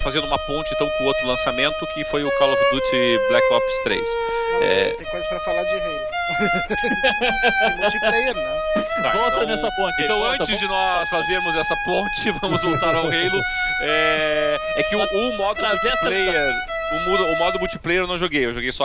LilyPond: \new Staff \with { instrumentName = "violin" } { \time 4/4 \tempo 4 = 108 dis''1 | cis''4 c''2 ais'4~ | ais'4 dis''2 f''4 | gis''4 g''4 gis''4 dis''4 |
e''4 fis''2 gis''4~ | gis''2~ gis''8 e''4 fis''8~ | fis''4 e''8 dis''2~ dis''8 | e''4 fis''4 e''2 | }